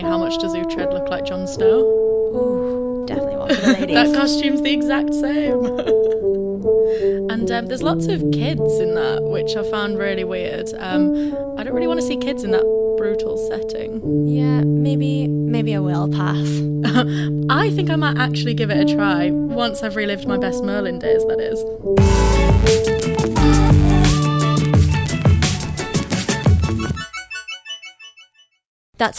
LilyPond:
\new Staff \with { instrumentName = "tuba" } { \time 4/4 \tempo 4 = 77 e'4 cis'4 a4 b4 | cis'4 d'2 b8 a8 | g8 a8 g8 fis8 e8 d8 a4~ | a2 d'8 cis'8 b4 |
a2 d2~ | d1 | d'4 cis'4 b4 a4 | g4 a4 d2 | }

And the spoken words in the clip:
How much does Uhtred look like Jon Snow? Ooh, definitely one for the ladies. that costume's the exact same. and um, there's lots of kids in that, which I found really weird. Um, I don't really want to see kids in that brutal setting. Yeah, maybe maybe I will pass. I think I might actually give it a try once I've relived my best Merlin days, that is. That's